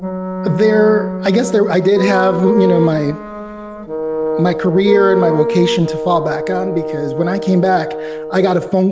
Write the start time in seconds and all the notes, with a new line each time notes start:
0.00 F#3
1.93 B3
2.41 A#3
2.90 G#3
3.86 D#3
4.83 A#3
5.79 D#3